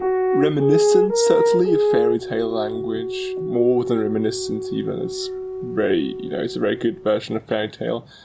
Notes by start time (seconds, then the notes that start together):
0.00 F#4
0.58 G#4
1.09 A#4
1.63 G#4
2.18 F#4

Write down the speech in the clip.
reminiscent, certainly, of fairy tale language, more than reminiscent, even. It's very, you know, it's a very good version of fairy tale